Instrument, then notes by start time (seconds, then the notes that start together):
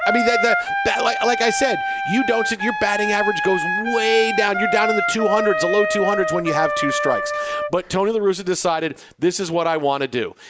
trumpet
0.00 F5
0.65 G5
2.58 G#5
3.84 G5
4.53 F5
5.18 D#5
6.45 D5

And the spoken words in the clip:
I mean, that, like, like I said, you don't. Your batting average goes way down. You're down in the 200s, the low 200s when you have two strikes. But Tony La Russa decided this is what I want to do.